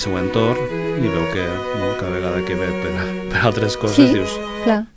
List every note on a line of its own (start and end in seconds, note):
0.00 0.69 B3
0.00 0.69 D#4
0.00 0.68 F#4
0.00 1.02 B4
0.68 1.34 E3
0.68 1.36 E4
0.68 1.00 G#4
1.00 1.34 A#4
1.00 1.35 C#5
1.34 2.02 B3
1.34 4.06 F#4
1.34 2.03 B4
1.34 2.02 D#5
2.02 3.40 F#3
2.02 3.39 A#4
2.02 3.39 C#5
3.40 3.74 B3
3.40 4.41 B4
3.40 4.76 D#5
3.74 4.08 A#3
4.06 4.76 G#3
4.06 4.40 G#4
4.41 4.76 B4
4.41 4.75 D#5